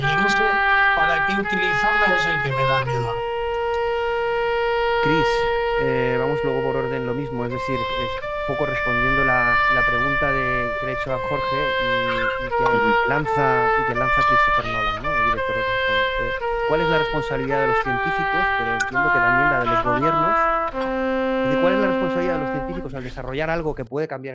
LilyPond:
\new Staff \with { instrumentName = "oboe" } { \time 4/4 \tempo 4 = 84 g'2 gis'4. c''8 | ais'1~ | ais'2~ ais'8 c''4 d''8~ | d''2.~ d''8 c''8~ |
c''4. ais'4 a'4 d''8~ | d''8 dis''8 d''8 c''4. ais'4~ | ais'8 a'8 g'4. f'4 e'16 d'16 | e'4 c'2. | }